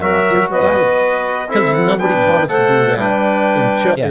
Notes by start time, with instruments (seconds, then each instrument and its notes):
0.00 bassoon F#3, trombone F#4, clarinet A#4, trumpet E5
0.50 bassoon B3, clarinet B4, trumpet D#5
1.48 bassoon C4, trombone E4, clarinet A4, trumpet E5
1.73 trumpet F#5
1.98 bassoon B3, trombone D4, clarinet B4, trumpet G5
2.48 bassoon A3, trombone A4, clarinet C5, trumpet F#5
2.95 bassoon G3, trombone D4, clarinet B4, trumpet G5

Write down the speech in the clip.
I want to. Here's what yeah. I would like. Because nobody Mhm. taught us to do that in chil- Yeah.